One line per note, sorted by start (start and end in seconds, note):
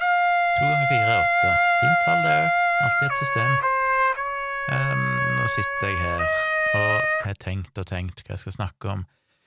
0.00 3.09 F5
3.09 3.61 C#5
3.62 4.14 C5
4.16 6.18 C#5
6.18 7.22 D#5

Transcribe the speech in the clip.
To ganger fire er åtte. Fint tall, det òg. Alltid et system. Um, nå sitter jeg her og har tenkt og tenkt hva jeg skal snakke om.